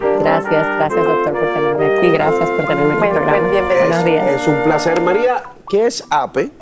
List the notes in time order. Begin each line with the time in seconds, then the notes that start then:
0.00 G3 A#3 D4 G4
0.21 C4 A4
0.41 D4 G4 A#4
0.88 A3 C4 F4 C5
1.29 A#3 D5
1.76 G3 G4 D#5
2.19 A3 C4 F4 F5
2.64 F3 F4 A4
3.09 A#3 A#4 D5
3.95 D4 F5